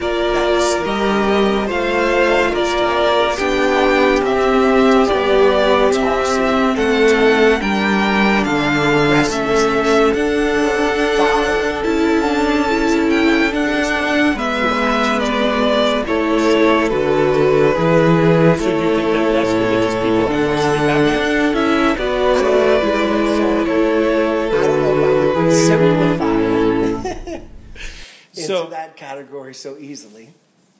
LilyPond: <<
  \new Staff \with { instrumentName = "violin" } { \time 4/4 \tempo 4 = 71 d''4 dis''4 f''4 d''4 | g''4 e''4 d''4 e''4 | fis''4 g''4 f''4 e''4 | fis''2 a''4. g''8 |
fis''4 e''4 d''4 cis''4 | b'2 cis''2 | fis''4. e''8 d''2 | cis''4 b'2 a'4 | }
  \new Staff \with { instrumentName = "violin" } { \time 4/4 ais'2 c''4 ais'4 | g'1 | a'4 ais'4 a'2~ | a'1~ |
a'4 b'2 a'4~ | a'4 gis'4 a'2~ | a'2 b'2 | a'2 gis'4 e'4 | }
  \new Staff \with { instrumentName = "viola" } { \time 4/4 f'4 g'4 f'2 | d'4 c'4 g4 c'4~ | c'4 d'2 cis'4 | d'2 e'8 d'8 e'4 |
d'4 b2 e'4 | fis'4 e'2. | d'4. e'8 fis'4 e'4~ | e'4 fis'4 e'8 d'8 cis'4 | }
  \new Staff \with { instrumentName = "cello" } { \time 4/4 ais4 g4 a4 ais4 | b4 c'4 b4 c'4 | a4 g4 d4 a4 | d'2 cis'2 |
d'4 gis2 a4 | d4 e4 a4 a,4 | d4 d'8 cis'8 b8 a8 gis4 | a4 d4 e4 a,4 | }
>>